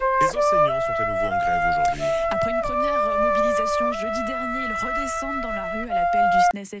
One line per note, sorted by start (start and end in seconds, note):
0.00 0.31 C5
0.35 0.67 D5
0.67 1.29 E5
1.29 1.94 F5
1.98 2.62 E5
2.62 3.91 D5
3.91 5.86 E5
5.89 6.51 F5